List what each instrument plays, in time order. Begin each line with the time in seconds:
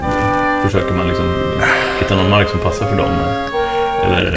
0.00 bassoon B3, clarinet D4, oboe D5, flute G5
0.71 bassoon C4, clarinet G4, oboe C5, flute D#5
2.10 bassoon G#3, clarinet G#4
2.77 bassoon C#4, oboe C#5, flute F5
3.51 bassoon A#3, clarinet A#4, flute G5